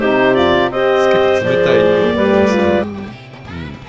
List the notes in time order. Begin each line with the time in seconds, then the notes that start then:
0.00 C3 D#4 G4 C5
0.34 F4 D5
0.70 C4 G4 C5 D#5
1.42 F3 G#4 D5
2.15 G3 G4 B4
2.49 F4